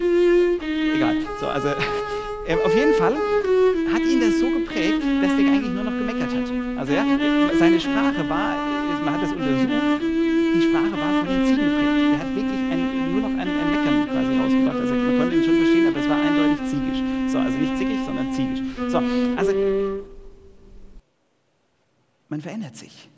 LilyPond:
\new Staff \with { instrumentName = "viola" } { \time 4/4 \tempo 4 = 96 f'4 dis'4 gis'2 | a'4 gis'8 fis'8 e'4. dis'8 | cis'4 b2 cis'8 d'8 | e'8 cis'8 d'2 c'8 d'8 |
e'4. d'8 c'8 d'4 c'8~ | c'4. d'4 c'4 b8~ | b8 e'4 d'4 c'4.~ | c'2 b4 g4 | }